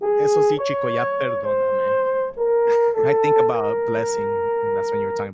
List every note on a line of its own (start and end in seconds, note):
0.01 0.57 G#4
0.57 1.44 C#5
1.44 2.32 C5
2.36 2.94 A#4
2.94 3.52 A4
3.53 5.29 A#4